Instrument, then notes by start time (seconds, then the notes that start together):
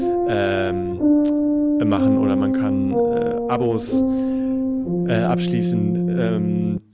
tuba
0.00 F4
0.99 D4
1.96 C4
2.90 A#3
3.90 C4
4.85 F3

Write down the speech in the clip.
ähm, machen oder man kann äh, Abos äh, abschließen. Ähm,